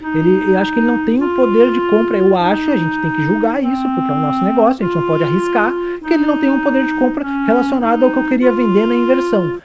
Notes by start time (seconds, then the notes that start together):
0.00 D#4
1.17 F4
2.38 D#4
3.60 C4
4.79 F4
6.01 D#4
7.20 C#4
7.79 D#4
8.39 F4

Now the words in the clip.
Ele, eu acho que ele não tem um poder de compra. Eu acho, a gente tem que julgar isso, porque é o nosso negócio, a gente não pode arriscar que ele não tem um poder de compra relacionado ao que eu queria vender na inversão.